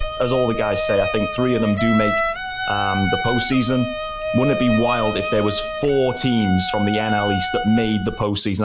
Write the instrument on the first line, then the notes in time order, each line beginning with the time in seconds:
violin
0.00 D#5
1.76 E5
2.35 F#5
3.51 D#5
5.88 F#5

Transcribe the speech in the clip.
As all the guys say, I think three of them do make um, the postseason. Wouldn't it be wild if there was four teams from the NL East that made the postseason?